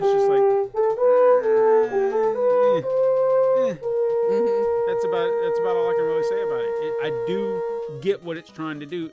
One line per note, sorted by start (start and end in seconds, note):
0.00 0.69 G4
0.74 0.97 A4
0.97 1.41 B4
1.41 1.88 A4
1.91 2.11 G4
2.11 2.34 A4
2.34 2.82 B4
2.82 3.76 C5
3.81 8.06 A#4